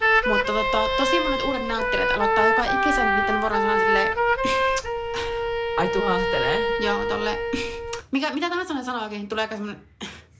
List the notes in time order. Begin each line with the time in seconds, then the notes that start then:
0.00 A4
0.22 B4
0.43 C5
1.77 B4
2.19 A4
2.65 G4
3.51 A4
4.16 A#4
4.36 C5
4.84 A#4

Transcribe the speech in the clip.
Mutta tota, tosi monet uudet näyttelijät aloittaa joka ikisen niiden vuoron sanan silleen, Ai tuhahtelee. joo, tolle, mikä, mitä tahansa ne sanookin, tulee semmoinen,